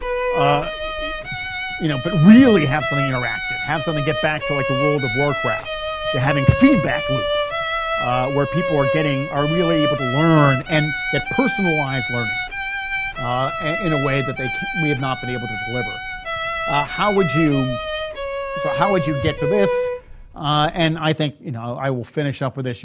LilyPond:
\new Staff \with { instrumentName = "violin" } { \time 4/4 \tempo 4 = 96 b'4 dis''4 fis''4 dis''4~ | dis''8 e''8 fis''4 dis''4 cis''4 | fis''8 e''8 dis''4 cis''4 d''4 | e''4 cis''2 d''4 |
e''4 fis''4 g''4 fis''4 | g''4 e''2 g''4 | fis''2 e''4 fis''8 e''8 | dis''4 cis''2 b'4 | }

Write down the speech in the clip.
Uh, you know, but really have something interactive, have something get back to like the world of Warcraft, to having feedback loops uh, where people are getting are really able to learn and get personalized learning uh, in a way that they we have not been able to deliver. Uh, how would you? So how would you get to this? Uh, and I think you know I will finish up with this.